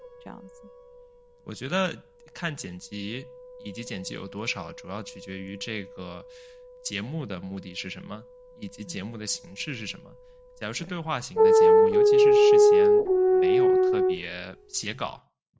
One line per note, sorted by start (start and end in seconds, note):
0.00 11.32 B4
11.36 11.91 A4
11.91 13.04 G#4
13.05 14.18 F#4